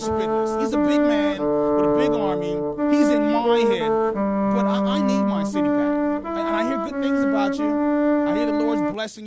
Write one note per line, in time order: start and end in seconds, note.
0.00 0.69 A3
0.70 1.36 D4
1.36 2.74 D3
2.76 3.42 D4
3.42 3.76 A#3
3.78 4.13 A3
4.13 5.51 G3
5.51 6.20 D4
6.23 6.89 E4
6.89 7.56 C#4
7.56 8.94 D4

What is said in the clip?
spitless. He's a big man with a big army. He's in my head, but I, I need my city back. And I hear good things about you. I hear the Lord's blessing